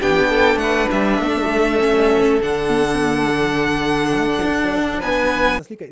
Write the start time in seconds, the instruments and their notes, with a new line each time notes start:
0.00 cello B3, viola D4, violin G4 G5
0.29 violin A4
0.55 cello A3, violin F#5
0.62 violin B4
0.90 cello G3, violin E5
1.18 cello A3, violin A4
1.79 viola C#4
2.41 cello D3, viola D4, violin F#5
4.42 cello D4
4.99 cello B3, violin B4 G#5